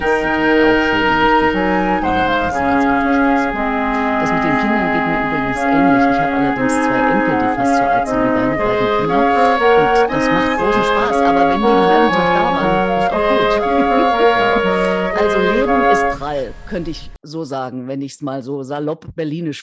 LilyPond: <<
  \new Staff \with { instrumentName = "flute" } { \time 4/4 \tempo 4 = 119 g''2 ais''4 gis''4 | fis''8 f''2~ f''8 dis''4~ | dis''2. f''4~ | f''8 fis''8 gis''4. fis''8 f''4 |
dis''2 f''4 fis''4 | gis''2 f''4 fis''4 | gis''4 fis''8 f''8 dis''4 f''4~ | f''4 dis''2 f''4 | }
  \new Staff \with { instrumentName = "oboe" } { \time 4/4 ais'1 | c''4 gis'2.~ | gis'1~ | gis'1~ |
gis'4 c''4 cis''2 | dis''4 c''4 cis''2~ | cis''2 c''4 cis''4~ | cis''2 c''4 cis''4 | }
  \new Staff \with { instrumentName = "clarinet" } { \time 4/4 dis'1~ | dis'4 cis'2 c'4~ | c'2. cis'4~ | cis'4 dis'2 cis'4 |
dis'4 gis'2 ais'4 | dis'4 gis'2 cis'8 dis'8 | f'8. cis'16 ais'4 gis'2 | ais'2 gis'2 | }
  \new Staff \with { instrumentName = "bassoon" } { \time 4/4 dis2. fis4 | gis4 cis4 cis'4 gis4~ | gis2. cis'4~ | cis'4 c'2 cis'4 |
c'4 gis4 cis'8 c'8 ais4 | c'4 gis4 cis'4 ais4 | f4 fis4 gis4 cis'8 c'8 | ais8 gis8 fis4 gis4 cis4 | }
>>